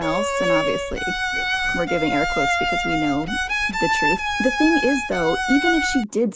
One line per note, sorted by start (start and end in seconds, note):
0.01 0.94 C#5
0.96 1.86 F#5
1.86 3.26 F5
3.27 3.49 F#5
3.49 3.72 G#5
3.72 4.18 A5
4.18 5.11 G#5
5.11 6.04 F#5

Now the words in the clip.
else. And obviously, we're giving air quotes because we know the truth. The thing is, though, even if she did